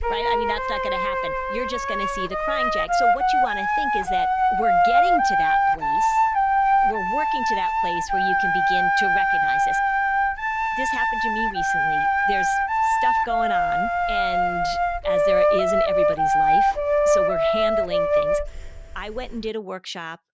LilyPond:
\new Staff \with { instrumentName = "flute" } { \time 4/4 \tempo 4 = 104 ais'4 c''2 cis''4 | dis''4 f''8 fis''8 gis''4 fis''4 | f''4 g''4 a''4 g''4 | a''2 g''2~ |
g''2 a''2 | g''2 a''4 f''4~ | f''2 d''4 e''8 d''8 | g''4 d''4 e''4 d''4 | }